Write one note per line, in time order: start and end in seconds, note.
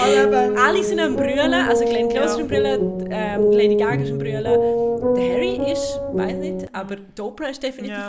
0.00 1.11 G#3
1.14 1.42 C#4
1.42 1.65 C4
1.65 2.49 A#3
2.51 2.78 G#3
2.78 3.33 F#3
3.35 3.89 G#3
3.89 4.45 C#3
4.45 5.01 A#3
5.01 5.57 B3
5.57 6.12 C#4
6.12 6.67 F#3